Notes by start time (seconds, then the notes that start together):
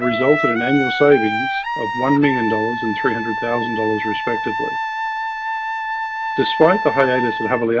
0.00 E5
0.55 F#5
1.10 G5
1.64 A#5
2.21 A5